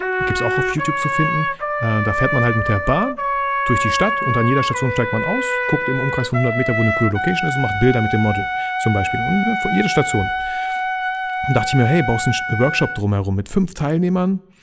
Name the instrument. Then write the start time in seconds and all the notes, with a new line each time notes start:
trumpet
0.00 F#4
0.78 C#5
1.60 D5
3.16 C#5
4.73 B4
6.33 E5
7.13 F#5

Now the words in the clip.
gibt es auch auf YouTube zu finden. Äh, da fährt man halt mit der Bar durch die Stadt und an jeder Station steigt man aus, guckt im Umkreis von 100 Meter, wo eine coole Location ist und macht Bilder mit dem Model zum Beispiel. Und äh, von jede Station. Und dachte ich mir, hey, baust einen Workshop drumherum mit fünf Teilnehmern,